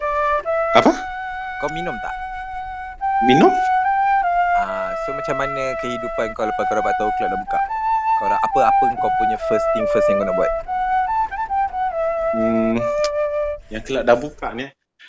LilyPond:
\new Staff \with { instrumentName = "flute" } { \time 4/4 \tempo 4 = 141 d''4 e''4 fis''2~ | fis''2. g''4 | fis''4 g''4 f''4 e''4~ | e''2. fis''4~ |
fis''4. g''8 a''2 | g''4 fis''4 e''4 d''4 | e''4 fis''4 a''8 g''16 a''16 g''8 fis''8 | e''2 d''2 | }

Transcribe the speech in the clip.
Apa? Kau minum tak? Minum? Ah, so macam mana kehidupan kau lepas kau dapat tahu club dah buka? Kau dah apa apa kau punya first thing first yang kau nak buat? Hmm, yang kelab dah buka ni.